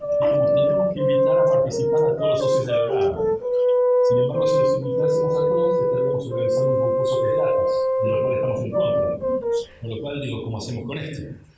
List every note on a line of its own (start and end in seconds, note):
0.00 0.96 D5
0.96 1.69 C5
1.70 2.17 A#4
2.17 2.40 D#5
2.40 2.64 C5
2.68 2.89 D5
2.89 3.13 G4
3.15 3.39 A4
3.41 4.32 B4
4.32 4.81 C5
4.81 6.27 B4
6.29 8.71 C5
8.71 9.19 D5
9.20 9.41 C5
9.41 9.66 A#4